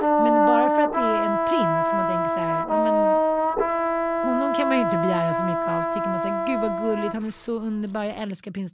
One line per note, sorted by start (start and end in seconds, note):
0.00 0.90 D4
0.93 2.67 E4
2.67 3.57 D#4
3.59 7.17 E4